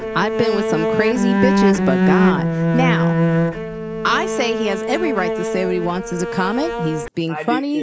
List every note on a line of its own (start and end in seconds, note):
0.00 1.15 A3
1.15 1.74 G3
1.77 2.34 F#3
2.34 3.52 E3
3.53 5.89 A3
5.89 7.06 A#3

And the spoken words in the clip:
I've been with some crazy bitches, but God. Now, I say he has every right to say what he wants as a comic. He's being I funny.